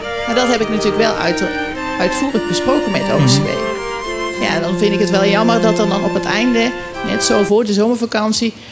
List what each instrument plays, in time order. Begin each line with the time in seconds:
0.00 cello A#3, viola A#4, violin D5 F5
0.29 viola G#4
0.58 cello D#3, viola G4, violin A#4 D#5
1.15 cello D#4, viola D#4, violin G5
1.43 cello D4
1.72 cello C4, violin C5 A5
2.29 cello D4, viola F4, violin D5 A#5
2.90 cello G3, viola G4
3.44 cello A3, violin C5 C6
3.75 cello A#3, violin A#4
4.03 cello A3, viola F4, violin C5
4.36 cello G3
4.62 cello F3, violin A5
6.35 cello F4
6.92 cello E4, viola G4, violin G5